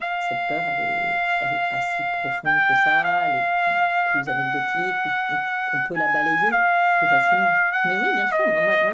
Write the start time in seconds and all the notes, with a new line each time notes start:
0.01 F5
2.44 G5
3.04 F5
4.26 F#5
5.93 G#5
6.51 F5
7.71 F#5
8.31 D#5